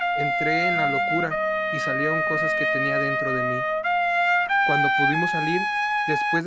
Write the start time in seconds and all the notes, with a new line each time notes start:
0.00 F5
1.29 D#5
3.83 F5
4.49 G5
5.12 G#5